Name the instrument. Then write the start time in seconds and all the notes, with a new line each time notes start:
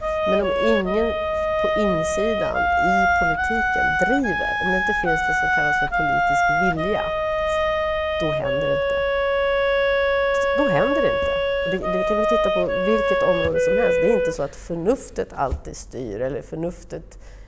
clarinet
0.00 D#5
0.41 C#5
0.84 D#5
2.53 F5
3.35 F#5
4.22 G#5
5.04 F#5
5.90 F5
6.75 D#5
8.42 C#5
11.81 D#5
12.66 C#5
13.51 B4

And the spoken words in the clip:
Men om ingen på insidan i politiken driver, om det inte finns det som kallas för politisk vilja, då händer det inte. då händer det inte. Och det, det kan vi titta på vilket område som helst. Det är inte så att förnuftet alltid styr eller förnuftet